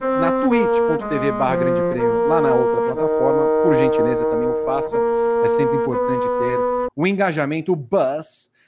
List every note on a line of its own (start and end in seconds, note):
0.00 0.49 C4
0.49 0.98 A#3
0.99 1.48 G#3
1.48 1.97 F3
1.97 2.93 A#3
2.93 4.90 D#3
4.90 5.89 A#3
5.91 6.89 B3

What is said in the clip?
na twitch.tv barra grande prêmio lá na outra plataforma, por gentileza também o faça. É sempre importante ter o engajamento, o buzz,